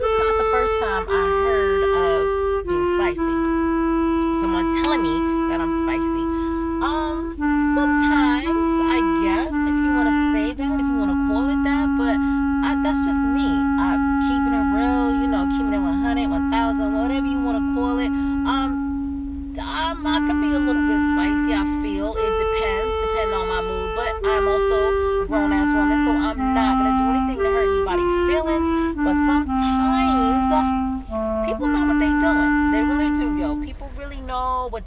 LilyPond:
\new Staff \with { instrumentName = "clarinet" } { \time 4/4 \tempo 4 = 57 a'4 g'4. f'8 e'4~ | e'2. d'4 | e'4 d'4 cis'2~ | cis'1~ |
cis'2. d'4~ | d'4 a'2 g'4 | d'4 c'4 g'8 f'8 e'8 d'8 | c'4. a8 d'2 | }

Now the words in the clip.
is not the first time I heard of being spicy someone telling me that I'm spicy. Um, sometimes I guess if you want to say that, if you want to call it that, but I, that's just me. I keeping it real, you know, keeping it 100, 1000, whatever you want to call it. Um, um, I could be a little bit spicy. I feel it depends, depending on my mood. But I'm also a grown ass woman, so I'm not gonna do anything to hurt anybody's feelings. But sometimes people know what they doing. They really do, yo. People really know what